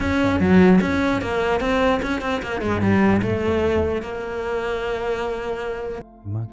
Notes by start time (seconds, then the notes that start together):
0.00 C#4
0.39 F#3
0.81 C#4
1.21 A#3
1.60 C4
2.02 C#4
2.21 C4
2.42 A#3
2.61 G#3
2.81 G3
3.22 A3
4.02 A#3